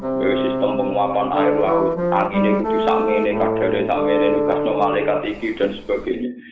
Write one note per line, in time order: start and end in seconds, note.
0.00 1.30 C3
1.32 1.64 D3
1.64 1.95 E3
1.95 2.28 F3
2.32 2.62 G3
2.62 3.27 A3
3.29 3.91 A2
3.91 5.22 D3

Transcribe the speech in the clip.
gawe sistem penguapan air laut. Anginnya kudu sakmene kadare sakmene nugasno malaikat iki dan sebagainya.